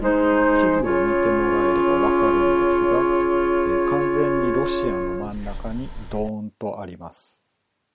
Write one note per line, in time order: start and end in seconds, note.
0.00 0.81 G#3
0.00 0.81 D#4
0.00 5.28 G#4
0.00 0.83 C5
0.83 5.29 C#3
0.83 5.29 F4
0.83 5.29 C#5